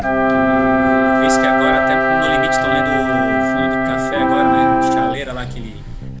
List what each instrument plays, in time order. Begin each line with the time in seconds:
0.00 bassoon C3, clarinet C4, oboe G4, flute E5
4.11 bassoon C4, clarinet E4, flute G5